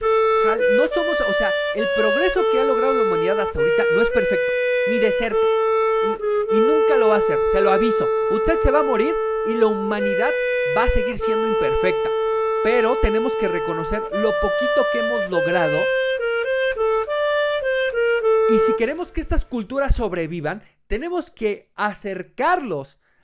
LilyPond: \new Staff \with { instrumentName = "clarinet" } { \time 4/4 \tempo 4 = 102 a'4 b'8 d''4. cis''4 | a'2 ais'4 b'4~ | b'4 a'4. gis'8 a'4~ | a'1~ |
a'4 b'2 a'4~ | a'1 | d''2 c''4. ais'8 | c''8 a'8 d''4 c''8 ais'8 a'4 | }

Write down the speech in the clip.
No somos, o sea, el progreso que ha logrado la humanidad hasta ahorita no es perfecto, ni de cerca. Y, nunca lo va a hacer, se lo aviso. Usted se va a morir y la humanidad va a seguir siendo imperfecta. Pero tenemos que reconocer lo poquito que hemos logrado y si queremos que estas culturas sobrevivan, tenemos que acercarlos